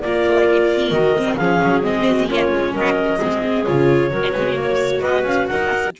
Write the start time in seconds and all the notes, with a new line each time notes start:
0.00 A#3 F4 A#4 D5
0.90 D#3 F#4 D#5
1.16 C4
1.36 F3 C#4 G#4 F5
1.62 F#3
1.82 G#3 C4 D#5
2.05 F#4
2.27 A#3 C#4 F4 C#5
2.51 G#3
2.73 F#3 A#4 D#5
3.18 G#3 C4 G#4
3.65 C#3 F4 C#5
4.09 F#3 F#4 A#4
4.32 G#3 B4
4.54 A#3 C#5
5.00 B3 B4 D#5
5.23 C#4 F5
5.47 D#4 A#4 F#5